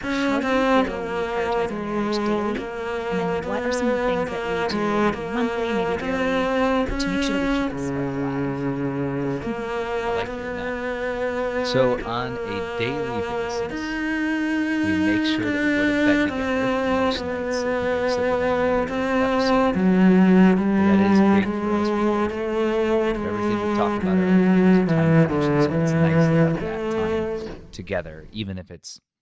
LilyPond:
\new Staff \with { instrumentName = "cello" } { \time 4/4 \tempo 4 = 70 cis'8 c'8 ais4 gis4 ais4 | b4 ais8 gis8 ais4 c'4 | cis'4 cis2 ais4 | b2 ais2 |
dis'2 d'4 c'4 | b2 c'4 fis4 | g4 gis4 a4 gis4 | fis4 e8 d8 e4 a4 | }